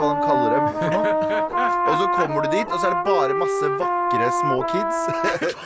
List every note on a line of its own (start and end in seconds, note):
0.00 0.73 D4
0.73 1.50 D#4
1.52 2.27 F4
2.27 2.66 D#4
2.69 3.05 F4
3.05 3.80 G4
3.80 4.57 F4
4.60 5.36 E4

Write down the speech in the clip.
hva de kaller dem for noe. Og så kommer du dit, og så er det bare masse vakre små kids.